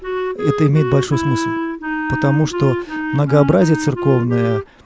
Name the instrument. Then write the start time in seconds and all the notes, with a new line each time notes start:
clarinet
0.00 F#4
0.35 G#4
0.71 F#4
1.07 E4
1.78 D#4
2.49 F4
2.86 D#4
3.24 C#4
3.56 D#4
3.93 F4
4.27 G4